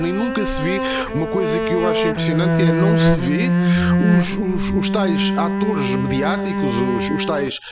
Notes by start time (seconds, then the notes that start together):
0.00 C4
1.08 A3
2.15 E3
3.18 F3
4.26 G3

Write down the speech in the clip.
nem nunca se vê uma coisa que eu acho impressionante é não se vê os, os, os tais atores mediáticos, os, os tais.